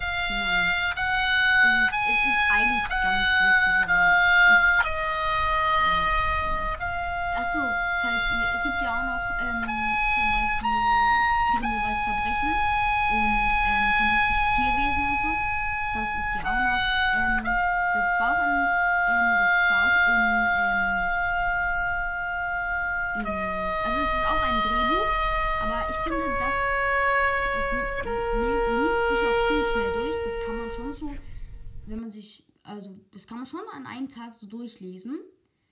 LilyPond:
\new Staff \with { instrumentName = "oboe" } { \time 4/4 \tempo 4 = 62 f''4 fis''4 gis''4 fis''4 | f''4 dis''2 f''4~ | f''2 gis''4 ais''4 | gis''1~ |
gis''4 fis''4 f''2~ | f''1 | dis''2. cis''4~ | cis''4 ais'2. | }